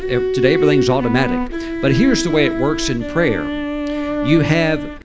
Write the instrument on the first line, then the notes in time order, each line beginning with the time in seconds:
viola
0.00 F#4
0.98 B3
1.51 E4
2.99 D4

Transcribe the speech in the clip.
Today, everything's automatic. But here's the way it works in prayer you have